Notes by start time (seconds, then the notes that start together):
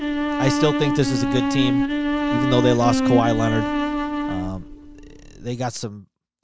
0.00 D4
1.02 C#4
1.88 D4
2.80 C4
3.22 D4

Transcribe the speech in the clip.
I still think this is a good team, even though they lost Kawhi Leonard. Um, they got some